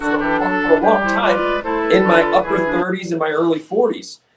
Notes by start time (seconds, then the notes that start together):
0.00 D3 D4 F#4 A4
0.19 E3 G4
0.40 F#3 A4
0.62 D3
0.78 G3 G4 B4
1.01 E4 C5
1.21 F4 B4 D5
1.42 G#3
1.62 A3 E4 A4 C5
1.81 B4
2.01 D3 F4
2.42 E3 E4 G#4
2.65 D4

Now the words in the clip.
for a, for a long time in my upper 30s and my early 40s